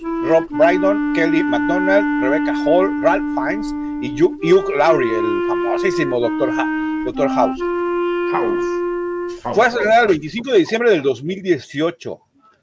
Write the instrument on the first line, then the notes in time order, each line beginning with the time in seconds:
clarinet
0.00 E4
0.49 D4
4.38 G4
4.84 F4
6.18 D#4
7.11 C4
7.57 F4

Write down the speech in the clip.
Rob Brydon, Kelly McDonald, Rebecca Hall, Ralph Fiennes y Hugh Laurie, el famosísimo Doctor, Doctor House. House. Fue estrenada el 25 de diciembre del 2018,